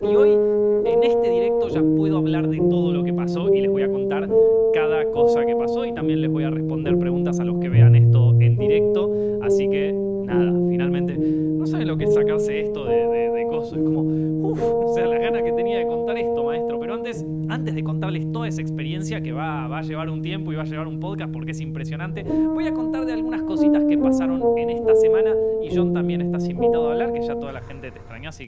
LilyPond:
\new Staff \with { instrumentName = "tuba" } { \time 4/4 \tempo 4 = 70 gis4 ais4 dis4 f4 | g4 a4 ais4 dis4 | f4 ais,4 gis4 g4 | f4 dis4 gis4 ais4 |
dis4 ais2. | dis1~ | dis2 dis'4. d'8 | c'8 ais8 a4 f4 ais4 | }